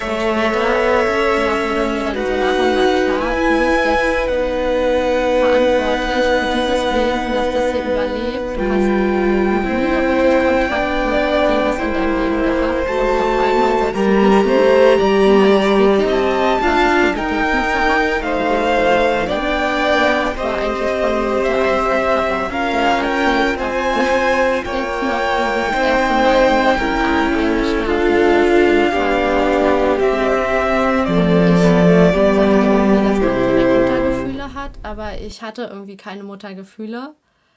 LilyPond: <<
  \new Staff \with { instrumentName = "violin" } { \time 4/4 \tempo 4 = 56 e''2 fis''4 gis''4 | fis''1 | g''1 | a''4 ais''2 a''4 |
g''4 f''4 g''4 dis''4 | e''4 f''8 g''8 gis''4 g''4~ | g''2 f''2 | e''4 d''2 c''4 | }
  \new Staff \with { instrumentName = "violin" } { \time 4/4 cis''2 b'2~ | b'1~ | b'4 c''4 d''4 c''4~ | c''4 ais'8 c''8 d''4 dis''8 f''8 |
ais'4 c''4 d''4 c''4~ | c''4 ais'4 c''4 cis''4 | c''4 ais'8 a'4. g'4~ | g'4 a'4 g'2 | }
  \new Staff \with { instrumentName = "viola" } { \time 4/4 a'2 fis'4 e'4 | dis'1 | f'4 e'4 d'4 e'4 | fis'4 g'2~ g'8 f'8 |
dis'2 d'4 g'4~ | g'4 f'2. | dis'4 e'4 f'4 d'4 | c'4. b16 a16 b4 e'4 | }
  \new Staff \with { instrumentName = "cello" } { \time 4/4 a8 b8 cis'4 dis'4 e'4 | b1 | g4 c'4 b4 ais4 | a4 g8 a8 g4 c'8 d'8 |
dis'4 a4 b4 c'4~ | c'4 cis'4 c'4 ais4 | c'4 cis'4 d'4 b4 | c'4 f4 g4 c4 | }
>>